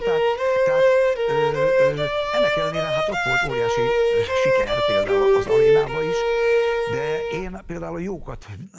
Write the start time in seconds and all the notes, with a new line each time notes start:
0.00 A#4
0.38 C5
1.15 A#4
1.54 C5
1.97 D5
2.73 D#5
3.11 F5
3.48 A#4
4.27 C5
4.66 D5
5.07 G4
5.48 A4
5.87 A#4